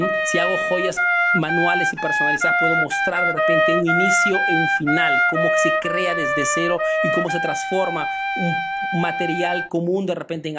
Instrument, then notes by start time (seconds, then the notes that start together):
trumpet
0.00 D#5
0.95 F5
1.47 G5
1.96 G#5
2.40 F5
2.89 G5
3.14 F5
3.36 D#5
3.86 F5
4.33 G5
4.86 F5
5.34 D#5
5.83 D5
6.77 D#5
7.27 G5